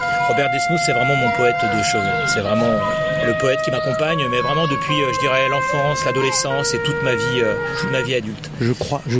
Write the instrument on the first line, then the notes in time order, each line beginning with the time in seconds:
trumpet
0.00 F5
2.45 D#5
4.07 C#5
4.87 C5
6.49 A#4